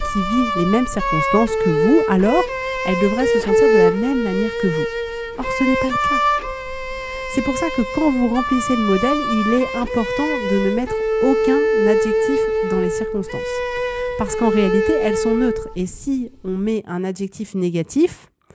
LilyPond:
\new Staff \with { instrumentName = "viola" } { \time 4/4 \tempo 4 = 122 d''2 cis''4 a'4~ | a'8 b'8 c''4. ais'8 a'4 | ais'2. c''4 | d''4 c''2.~ |
c''4 d''2~ d''8 c''8 | b'2 a'2~ | a'2. b'4~ | b'4 a'2. | }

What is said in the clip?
qui vit les mêmes circonstances que vous, alors elle devrait se sentir de la même manière que vous. Or, ce n'est pas le cas. C'est pour ça que quand vous remplissez le modèle, il est important de ne mettre aucun adjectif dans les circonstances. Parce qu'en réalité, elles sont neutres. Et si on met un adjectif négatif,